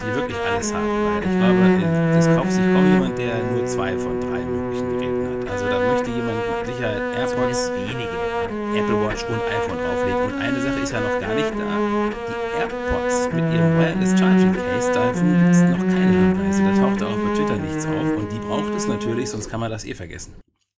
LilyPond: \new Staff \with { instrumentName = "cello" } { \time 4/4 \tempo 4 = 99 b8 ais8 gis4 fis4 e4 | fis4 b,2.~ | b,4 b4 ais4 b4~ | b4 ais4 gis4 ais4 |
b4 cis'4 b8 a8 gis4 | ais4 b4 e4 fis4 | b4 f4 fis4 g4 | gis4 dis4 gis2 | }